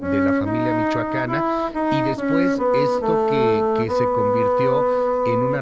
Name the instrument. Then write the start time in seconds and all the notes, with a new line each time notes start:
bassoon
0.00 C#4
0.44 D#4
1.27 E4
1.73 D#4
2.16 C#4
2.58 B3
3.00 A3
3.87 B3